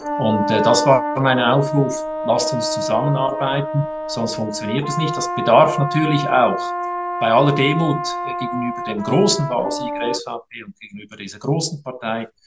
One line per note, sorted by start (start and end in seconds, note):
0.00 1.20 D4
1.21 4.81 D#4
4.82 8.97 F4
8.97 9.57 E4
9.62 10.19 D4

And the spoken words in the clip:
Und äh, das war mein Aufruf, lasst uns zusammenarbeiten sonst funktioniert es nicht. Das bedarf natürlich auch bei aller Demut äh, gegenüber dem großen Wahlsieger SVP und gegenüber dieser großen Partei